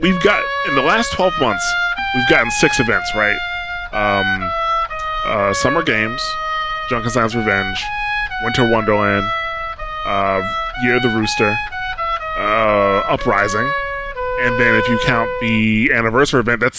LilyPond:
\new Staff \with { instrumentName = "oboe" } { \time 4/4 \tempo 4 = 123 cis''2~ cis''8 dis''8 f''4 | g''4 gis''4 f''2 | fis''4 e''4 dis''4 cis''4 | dis''2. fis''4 |
gis''4 fis''4 e''2 | dis''4 e''4 fis''4 gis''4 | fis''8 e''8 dis''4 e''4 cis''4~ | cis''4 b'2. | }